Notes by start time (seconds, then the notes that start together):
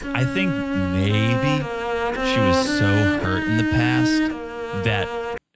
0.02 C#4
1.09 C4
1.60 A#3
2.15 C4
2.65 D4
3.24 D#4
4.30 A#3